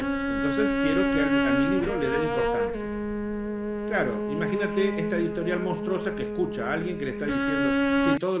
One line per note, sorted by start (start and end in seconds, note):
0.00 1.82 C#4
1.85 2.74 A#3
2.74 7.28 G#3
7.28 8.17 C#4